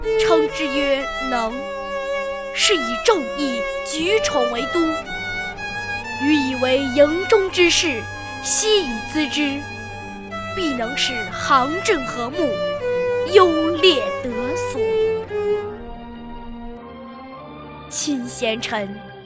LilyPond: \new Staff \with { instrumentName = "violin" } { \time 4/4 \tempo 4 = 122 a'4 cis''4 e''4 cis''4~ | cis''4~ cis''16 e''4 cis''4.~ cis''16~ | cis''16 d''4 e''4 fis''4 gis''8.~ | gis''16 a''4 gis''8 fis''4. gis''8.~ |
gis''1~ | gis''4 e''4 fis''4 e''4~ | e''4 d''4 b'4 d''4 | cis''4 b'4 a'4 gis'4 | }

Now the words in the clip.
称之曰能，是以众议举宠为都。予以为营中之事，悉以咨之。必能使行政和睦，优劣得所。亲贤臣，